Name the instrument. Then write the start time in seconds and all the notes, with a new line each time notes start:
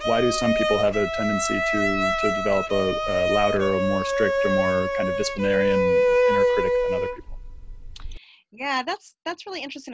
violin
0.00 D#5
0.93 E5
2.69 D#5
3.59 C#5
5.38 B4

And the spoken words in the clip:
Why do some people have a tendency to to develop a, a louder or more strict or more kind of disciplinarian inner critic than other people? Yeah, that's that's really interesting.